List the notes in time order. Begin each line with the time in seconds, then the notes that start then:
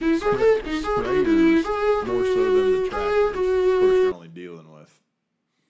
0.01 E4
0.21 G#4
0.38 A4
0.65 D#4
0.83 G#4
1.05 F#4
1.24 E4
1.64 G#4
2.06 F#4
2.92 G#4
3.34 F#4